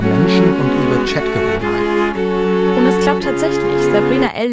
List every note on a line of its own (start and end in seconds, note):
0.00 0.53 F#3
0.00 0.56 A3
0.00 1.06 C#4
0.00 1.60 F#4
0.53 1.07 G#3
0.53 1.08 B3
1.06 1.61 A3
1.06 3.75 C#4
1.06 1.60 F#4
1.60 2.14 G#3
1.60 2.14 F4
1.60 2.14 G#4
2.14 3.21 F#3
2.14 3.21 F#4
2.14 3.22 A4
3.21 4.28 C#3
3.21 4.28 F4
3.21 4.28 G#4
3.76 4.28 B3